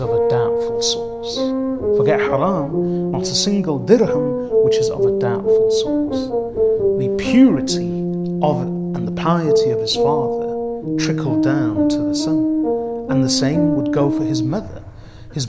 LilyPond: \new Staff \with { instrumentName = "tuba" } { \time 4/4 \tempo 4 = 133 ais2. c'4 | gis4 cis'4 f4 fis4~ | fis4 b4 a4 g4 | a4 d'8 c'8 ais8 a8 g4 |
c'4 f2.~ | f4 a4 ais2 | dis4 dis'4 d'4 dis'4 | ais4 c'4 d'4 dis'4 | }